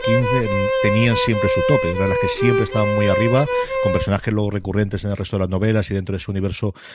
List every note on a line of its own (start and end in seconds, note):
0.00 0.21 C5
0.21 0.43 B4
0.43 1.08 C5
1.08 1.30 B4
1.31 1.93 C5
1.93 2.36 B4
2.37 2.69 G4
2.70 3.45 C5
3.45 3.67 B4
3.67 4.10 C5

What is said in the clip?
King eh, tenían siempre su tope. Eran las que siempre estaban muy arriba, con personajes luego recurrentes en el resto de las novelas y dentro de ese universo